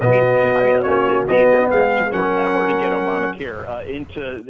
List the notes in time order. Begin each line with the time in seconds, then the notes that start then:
0.00 B2 B3 F#4 D#5
0.41 B3
0.81 A#3 C#4 C#5
1.27 B3 D#5
1.70 G#3 G#4 F5
2.10 F#3 C#4 A#4 F#5